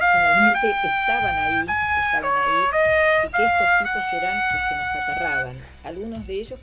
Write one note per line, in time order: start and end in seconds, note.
0.00 0.54 F5
0.54 1.64 G5
1.66 2.21 G#5
2.22 2.72 C#5
2.72 3.27 D#5
3.33 3.84 F5
3.84 5.49 F#5